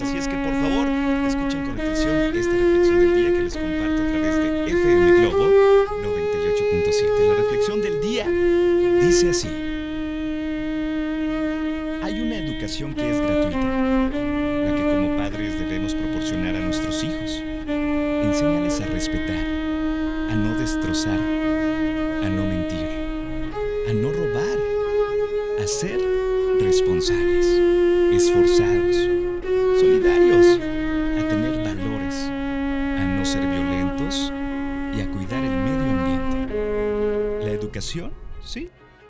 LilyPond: \new Staff \with { instrumentName = "viola" } { \time 4/4 \tempo 4 = 51 cis'4. dis'8 f'4 dis'4 | f'8 g'8 gis'2 f'4 | dis'2. d'8 c'8 | d'4 dis'2 d'4 |
dis'1 | gis'2 fis'4 f'4~ | f'4 fis'8 f'8 dis'4 cis'4~ | cis'2 c'4 gis4 | }